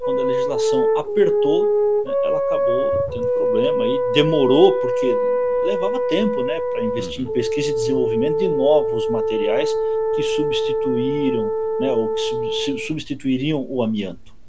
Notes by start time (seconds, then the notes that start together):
0.00 B4
0.51 A4
1.04 G#4
2.05 C#5
3.09 B4
7.25 A4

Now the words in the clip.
Quando a legislação apertou, né, ela acabou tendo problema e demorou porque levava tempo, né, para investir uhum. em pesquisa e desenvolvimento de novos materiais que substituíram, né, ou que substituiriam o amianto.